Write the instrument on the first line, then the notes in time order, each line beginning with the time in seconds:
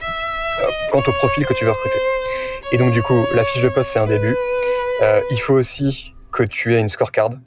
violin
0.00 E5
0.66 D#5
0.96 C#5
1.41 C5
2.62 C#5
4.05 B4